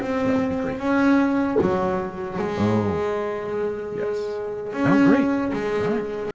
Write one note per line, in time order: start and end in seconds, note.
0.00 0.78 C4
0.78 1.57 C#4
1.61 2.38 F#3
2.38 4.73 G#3
4.73 5.52 C#4
5.53 6.31 G#3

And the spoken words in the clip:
So that would be great. Oh, yes. Oh, great. All right.